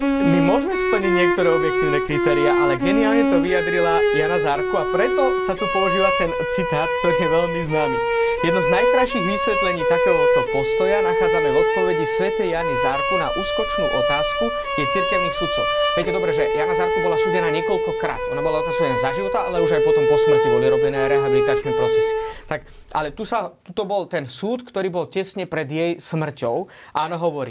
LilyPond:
\new Staff \with { instrumentName = "violin" } { \time 4/4 \tempo 4 = 86 cis'4 fis'8 f'8 fis'4 f'4 | cis'4 gis'4. fis'4. | cis''4 b'2 ais'4 | b'4 cis''4 b'4 a'4~ |
a'2 b'8 cis''8 d''4~ | d''4 cis''4 d''4 a'4~ | a'2 b'2 | a'2 gis'4 a'4 | }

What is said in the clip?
my môžeme splniť niektoré objektívne kritéria, ale geniálne to vyjadrila Jana Zárku a preto sa tu používa ten citát, ktorý je veľmi známy. Jedno z najkrajších vysvetlení takéhoto postoja nachádzame v odpovedi svätej Jany Zárku na úskočnú otázku je cirkevných sudcov. Viete dobre, že Jana Zárku bola súdená niekoľkokrát. Ona bola súdená za života, ale už aj potom po smrti boli robené rehabilitačné procesy. Tak, ale tu sa, tuto bol ten súd, ktorý bol tesne pred jej smrťou ona hovorí.